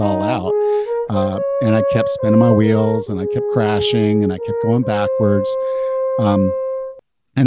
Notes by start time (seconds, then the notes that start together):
0.00 D#4
0.43 G#4
0.86 A#4
1.11 C5
1.31 C#5
2.18 C5
2.61 A#4
3.06 G#4
4.37 A#4
4.82 C5